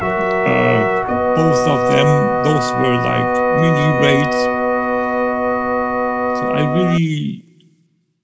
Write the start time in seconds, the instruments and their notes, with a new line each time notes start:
0.00 tuba F#3, trombone F#4, horn A#4, trumpet E5
1.07 tuba B3, horn B4, trumpet D#5